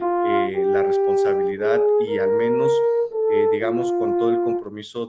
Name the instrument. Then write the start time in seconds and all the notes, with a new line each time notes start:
horn
0.00 F4
0.53 G4
1.58 G#4
2.07 A#4
3.11 A4
3.60 F4